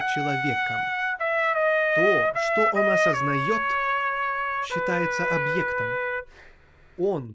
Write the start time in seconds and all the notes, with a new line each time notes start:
0.00 F#5
1.19 E5
1.54 D#5
2.34 E5
2.74 D#5
3.13 C#5
4.70 B4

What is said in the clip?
человеком. То, что он осознает, считается объектом. Он